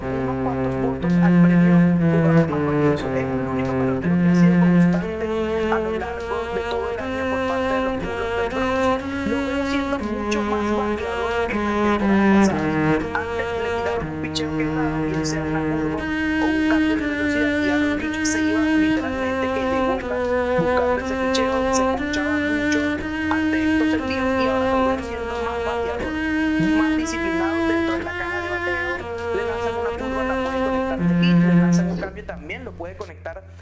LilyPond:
\new Staff \with { instrumentName = "cello" } { \time 4/4 \tempo 4 = 60 c4 f4 e8 d8 c4 | f4 a4 ais4 c'4 | ais8 c'8 cis'4 gis4 ais8 gis8 | g8 dis8 ais4 dis2 |
dis'4 d'4 dis'4 c'4 | b4 c'4 d'4 dis'4 | c'4 ais4 dis'4 e'4 | f'4 ais4 c'4 f4 | }